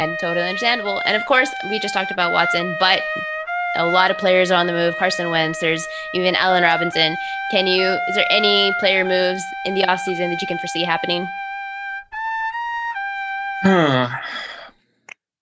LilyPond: \new Staff \with { instrumentName = "trumpet" } { \time 4/4 \tempo 4 = 139 dis''2 f''4 g''4~ | g''4 f''4 dis''2 | f''4. dis''2~ dis''8~ | dis''2. f''4 |
g''2 f''2~ | f''8 g''16 gis''16 g''2.~ | g''1 | a''4 ais''4 g''2 | }